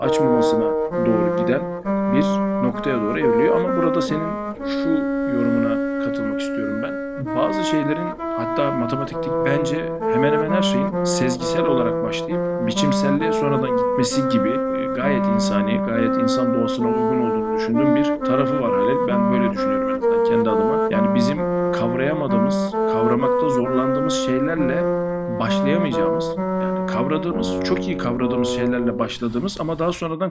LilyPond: \new Staff \with { instrumentName = "bassoon" } { \time 4/4 \tempo 4 = 66 dis4 f4 g4 gis8 ais8 | c'8 gis8 cis'2. | dis'4 e'4 e4 a8 g8 | f8 e4 f8 g8 a8 b8 c'8~ |
c'8 g4 c'4 a4 d'8 | c'8 b8 g8 c'8 ais8 a8 g8 f8~ | f8 g8 a8 b8 c'4 f4 | g8 e8 fis4 fis,4 b,4 | }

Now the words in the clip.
açmamasına doğru giden bir noktaya doğru evriliyor. Ama burada senin şu yorumuna katılmak istiyorum ben. Bazı şeylerin hatta matematikte bence hemen hemen her şeyin sezgisel olarak başlayıp biçimselliğe sonradan gitmesi gibi e, gayet insani, gayet insan doğasına uygun olduğunu düşündüğüm bir tarafı var Halil. Ben böyle düşünüyorum en azından kendi adıma. Yani bizim kavrayamadığımız, kavramakta zorlandığımız şeylerle başlayamayacağımız yani kavradığımız, çok iyi kavradığımız şeylerle başladığımız ama daha sonradan